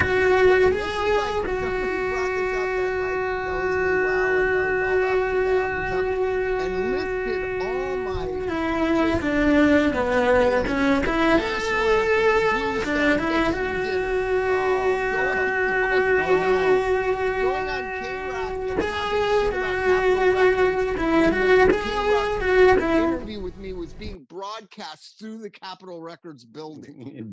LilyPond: \new Staff \with { instrumentName = "cello" } { \time 4/4 \tempo 4 = 83 fis'4 gis'4 fis'2~ | fis'1~ | fis'2.~ fis'8. e'16~ | e'8. d'4 b4 cis'8 e'8 a'16~ |
a'4.~ a'16 d'8 e'8 fis'4~ fis'16~ | fis'1~ | fis'2 gis'4 fis'4~ | fis'4 e'8 fis'8 gis'4 fis'8 e'8 | }